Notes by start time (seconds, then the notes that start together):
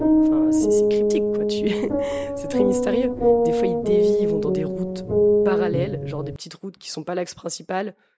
0.00 D#4
0.61 G#3
1.89 C#4
2.52 B3
3.20 A#3
3.83 G#3
4.45 F#3
5.09 G#3
5.72 C#3